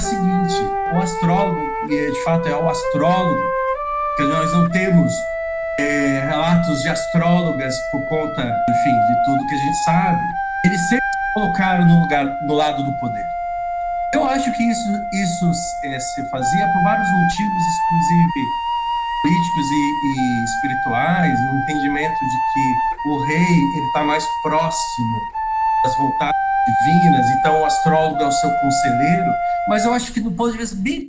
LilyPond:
\new Staff \with { instrumentName = "flute" } { \time 4/4 \tempo 4 = 64 g'4 a'4 b'4 c''4 | d''4 e''2.~ | e''4 f''4 gis''4 g''4~ | g''4 f''2.~ |
f''4. g''4 a''4 ais''8~ | ais''4. g''2 a''8~ | a''8 ais''2~ ais''8 a''4 | g''2 f''2 | }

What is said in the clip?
seguinte: o astrólogo e de fato é o astrólogo que nós não temos é, relatos de astrólogas por conta, enfim, de tudo que a gente sabe, eles sempre se colocaram no lugar, no lado do poder. Eu acho que isso, isso é, se fazia por vários motivos, inclusive políticos e, e espirituais, no entendimento de que o rei ele está mais próximo das vontades divinas, então o astrólogo é o seu conselheiro, mas eu acho que no ponto de vista bem